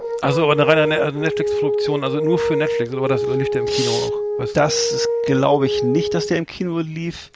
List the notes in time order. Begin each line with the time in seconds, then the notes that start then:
0.00 A#4
0.22 B4
0.45 A#4
1.14 G#4
2.02 A#4
2.89 G#4
4.57 A#4
5.45 G#4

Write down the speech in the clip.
Also aber eine reine Ne- also Netflix-Produktion, also nur für Netflix, oder war das oder lief der im Kino auch? Weißt du? Das glaube ich nicht, dass der im Kino lief.